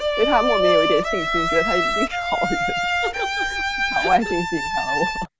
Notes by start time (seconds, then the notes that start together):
0.00 D5
1.04 E5
2.10 F5
3.13 G5
4.21 A5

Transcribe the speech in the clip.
对他莫名有一点信心，觉得他一定是好人。场外信息影响了我。